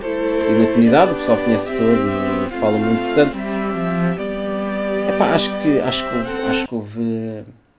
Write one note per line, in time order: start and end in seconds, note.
0.00 0.84 A3
0.00 0.83 E4
0.00 0.83 A4
0.00 0.84 C5
0.83 1.67 B3
0.83 1.66 D4
0.83 2.50 G4
0.83 1.65 D5
1.65 2.08 C4
1.65 2.49 E5
1.72 2.52 C4
2.11 2.50 B3
2.49 3.33 A3
2.49 4.17 C4
2.49 3.33 F4
2.49 3.32 F5
3.33 3.74 G3
3.33 6.25 G4
3.33 4.17 E5
3.74 4.16 F3
4.17 5.83 G3
4.17 5.84 B3
4.17 5.83 D5
5.83 6.66 C4
5.83 6.24 E5
6.24 6.66 A4
6.24 6.65 F#5